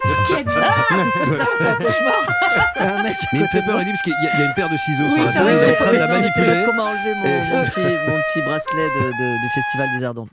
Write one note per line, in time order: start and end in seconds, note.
0.00 0.43 C5
0.46 0.89 D5
0.89 1.35 C5
1.37 1.83 A#4
1.83 2.28 D#5
2.28 2.73 F5
2.74 4.09 G5
4.09 4.54 F5
4.55 5.46 G5
5.47 5.92 D#5
5.92 6.83 F5
6.84 7.73 G5
7.73 8.64 D#5
8.65 9.10 C5
9.10 9.99 G#5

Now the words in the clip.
Qui êtes-vous? Ah Putain, c'est un cauchemar. Un mec à Mais il me côté fait de peur, moi. Elie, parce qu'il y, a- il y a une paire de ciseaux Oui, sur la c'est table. oui, sont en train de la non, mais c'est manipuler. parce qu'on m'a enlevé mon, Et- mon petit, mon petit bracelet de, de- du Festival des Ardentes.